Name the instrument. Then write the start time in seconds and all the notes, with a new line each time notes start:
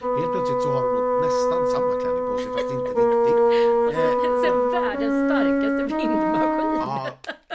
bassoon
0.00 B3
2.94 A#3
3.93 B3
4.91 C#4
5.89 D#4